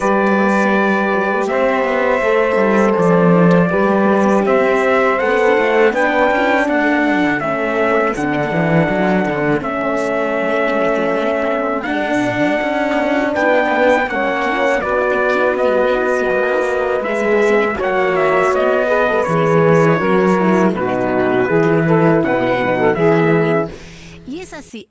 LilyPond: <<
  \new Staff \with { instrumentName = "trumpet" } { \time 4/4 \tempo 4 = 81 d''2 e''2 | d''2 e''4 fis''4 | g''4 fis''4 e''4 fis''4~ | fis''4 e''2. |
fis''2 g''4 fis''4 | d''4 dis''2 e''4 | fis''8 e''8 dis''4 cis''2 | b'2 fis''4 e''4 | }
  \new Staff \with { instrumentName = "saxophone" } { \time 4/4 b'2 c''2~ | c''4 b'4 c''2 | b'4 a'2.~ | a'1~ |
a'2 b'4 cis''4 | b'1 | cis''4. b'4. ais'4 | fis'4 gis'8 a'8 b'8. a'16 gis'4 | }
  \new Staff \with { instrumentName = "horn" } { \time 4/4 g'2. a'4~ | a'4 g'2 a'4 | d'2 cis'4 d'4~ | d'4 cis'2. |
d'2. cis'4 | fis'2. gis'4 | fis'4. gis'16 a'16 gis'4 fis'8 e'8 | dis'4 e'4. dis'8 e'4 | }
  \new Staff \with { instrumentName = "cello" } { \time 4/4 g2 c'8 b8 a8 g8 | f4 g4 c'4 b8 a8 | b8 cis'8 d'4 a4 d8 e8 | fis8 d8 a2. |
d'4 cis'4 b4 ais4 | b2 ais4 gis4 | ais4 b4 e4 fis4 | b,4 e4 b,4 e4 | }
>>